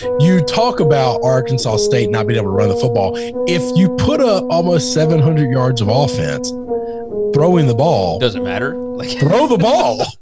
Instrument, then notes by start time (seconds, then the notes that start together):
tuba
0.02 B3
0.79 A#3
1.69 G#3
2.50 A#3
3.33 B3
5.00 A#3
5.83 B3
6.67 A#3
7.10 G#3
7.50 A#3
8.33 B3